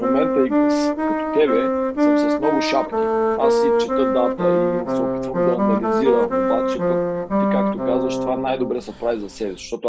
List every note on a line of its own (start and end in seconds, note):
0.00 0.48 C4
0.48 0.96 D4
0.96 1.45 D#4
1.45 1.94 C4
1.95 2.40 D4
2.40 2.89 D#4
2.91 3.39 A3
3.40 3.87 A#3
3.87 4.35 C4
4.37 4.84 F3
4.84 5.33 C3
5.33 5.56 F3
5.56 5.81 G3
5.82 6.03 A3
6.03 6.27 A#3
6.29 6.78 C4
6.78 7.26 F3
7.29 7.76 G3
7.76 8.73 C3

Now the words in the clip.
момента, като тебе, съм с много шапки. Аз и чета дата и се опитвам да анализирам. Обаче пък ти, както казваш, това най-добре се прави за себе, защото